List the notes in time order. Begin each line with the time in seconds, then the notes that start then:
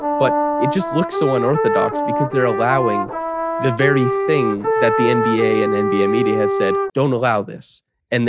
0.00 D4
0.77 E4
1.12 G4
1.53 A4
1.92 D4
2.30 G4
2.67 F4
3.12 E4
3.80 G4
4.63 A4
5.38 G4